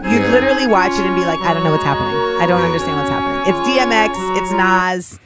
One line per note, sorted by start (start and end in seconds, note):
0.00 0.67 C4
0.00 0.69 D#4
0.00 0.68 G#4
0.00 1.38 G#5
0.67 1.36 C#4
0.67 1.37 F4
0.67 4.81 C#5
1.37 1.73 F#3
1.37 3.44 F#4
1.37 2.77 A#5
1.74 2.09 G#3
2.09 2.42 A#3
2.42 2.76 B3
2.77 3.47 C#4
2.77 4.13 G#5
3.45 4.16 C#3
3.45 4.14 F4
4.13 4.82 F#3
4.13 4.47 F#4
4.13 4.82 A#5
4.47 4.82 F4